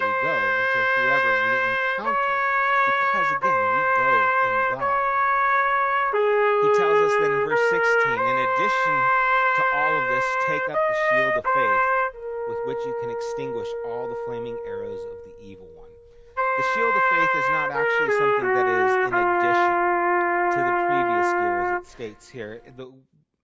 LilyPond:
\new Staff \with { instrumentName = "trumpet" } { \time 4/4 \tempo 4 = 88 c''2. cis''4~ | cis''4 c''2 cis''4~ | cis''4 gis'2 ais'4 | c''2.~ c''8. dis''16~ |
dis''8. c''4 ais'2~ ais'16~ | ais'1 | c''2 ais'8 gis'8 fis'4 | f'1 | }